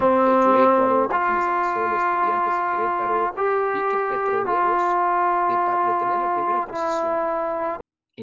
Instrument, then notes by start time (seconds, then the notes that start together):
trombone
0.00 C4
1.11 F4
3.36 G4
4.45 F4
6.69 E4